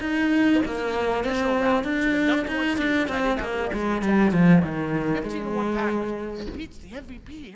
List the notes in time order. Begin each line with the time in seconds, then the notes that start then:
0.00 D#4
0.65 A#3
1.24 C4
1.84 D4
2.47 D#4
2.77 D4
3.07 C4
3.39 A#3
3.73 G#3
4.02 G3
4.32 F3
4.62 D#3
5.23 G#3